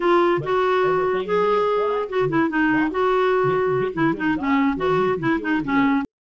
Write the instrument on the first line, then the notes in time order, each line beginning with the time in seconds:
clarinet
0.00 F4
0.43 F#4
1.25 G#4
2.09 F#4
2.29 E4
2.49 D#4
2.91 F#4
3.93 E4
4.17 D#4
4.38 C#4
4.77 F#4
5.19 E4
5.41 D#4
5.64 C#4